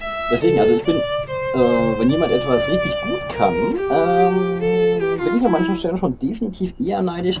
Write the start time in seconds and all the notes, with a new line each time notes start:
0.00 E5
0.41 A4
0.84 D5
1.27 C5
2.09 D5
3.33 A#4
3.77 G4
4.60 A4
5.00 G4
5.18 F4
5.45 E4